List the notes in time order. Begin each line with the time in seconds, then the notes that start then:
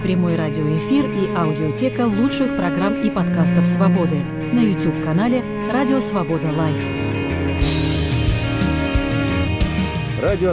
0.00 G#3
2.11 C#4
3.18 F3
4.23 D#3
5.27 G#3
6.32 C#3
8.42 C#4